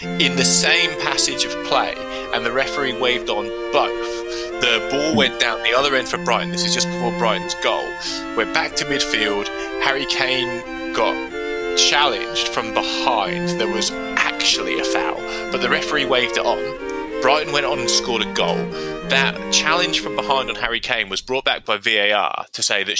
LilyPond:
<<
  \new Staff \with { instrumentName = "violin" } { \time 4/4 \tempo 4 = 93 f''4 c''4 d''4 dis''4 | f''8 dis''8 d''4. dis''8 f''4 | g''4. a''2~ a''8~ | a''4. f''4 g''4 a''8~ |
a''8 g''4 f''4 g''4.~ | g''8 a''4 f''4 c''4 f''8~ | f''8 dis''8 cis''8 c''8 ais'8 c''8 cis''8 c''8 | ais'4 dis''4 cis''4 c''4 | }
  \new Staff \with { instrumentName = "violin" } { \time 4/4 a'2 b'4 c''4~ | c''4 ais'2 c''4 | d''4 c''2.~ | c''8 e''4 d''4. c''4~ |
c''4 ais'8 a'4 d''4 c''8~ | c''2~ c''8 g'4 c''8~ | c''4 ais'8 gis'8 g'8 a'8 ais'4~ | ais'8 gis'8 g'8 gis'8 ais'8 g'8 gis'4 | }
  \new Staff \with { instrumentName = "viola" } { \time 4/4 c'4 f'2 g'4 | f'1~ | f'4 e'8 f'2~ f'8~ | f'8 e'4 a'4 g'4 f'8~ |
f'8 e'4 f'2 e'8~ | e'8 f'4 c'8 d'8 e'4 f'8~ | f'2 dis'4 f'4 | ais2 dis'2 | }
  \new Staff \with { instrumentName = "cello" } { \time 4/4 f4 f'8 e'8 d'4 c'8 ais8 | a4 ais2 a4 | ais4 c'8 f2 f'8~ | f'8 cis'4 d'4 e'4 f'8~ |
f'8 c'4 d'8 c'8 ais4 c'8~ | c'8 f8 g8 a8 ais8 c'8 ais8 a8 | g8 a8 ais8 c'8 cis'8 c'8 ais8 gis8 | g8 f8 dis8 f8 g8 dis8 gis4 | }
>>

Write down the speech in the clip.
in the same passage of play, and the referee waved on both. The ball hmm. went down the other end for Brighton. This is just before Brighton's goal. Went back to midfield. Harry Kane got challenged from behind There was actually a foul, but the referee waved it on. Brighton went on and scored a goal. That challenge from behind on Harry Kane was brought back by VAR to say that